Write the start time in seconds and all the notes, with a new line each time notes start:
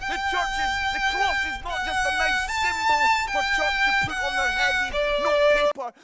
0.00 G5
1.69 F#5
2.47 A5
3.27 G5
4.09 F#5
4.92 D5